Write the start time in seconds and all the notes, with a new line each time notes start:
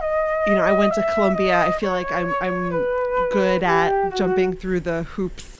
0.00 D#5
0.90 E5
1.34 D#5
1.82 C#5
2.70 B4
3.65 G4
4.10 F#4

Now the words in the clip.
you know, I went to Columbia. I feel like I'm I'm good at jumping through the hoops